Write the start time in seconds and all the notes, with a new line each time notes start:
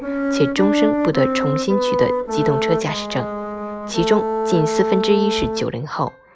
0.00 C#4
0.56 D4
1.12 C4
1.67 B3
2.26 A3
2.83 G#3
3.93 A3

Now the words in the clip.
且终生不得重新取得机动车驾驶证。其中近四分之一是九零后，